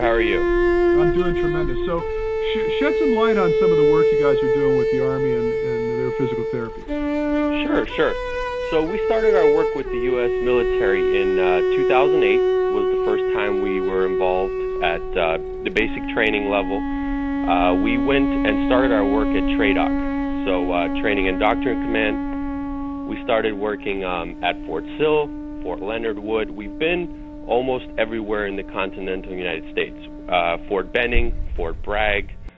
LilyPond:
\new Staff \with { instrumentName = "viola" } { \time 4/4 \tempo 4 = 61 f'2 a'2~ | a'2. d'4 | b'4 a'4 fis'2~ | fis'1 |
cis'1~ | cis'1~ | cis'8 d'2.~ d'8~ | d'1 | }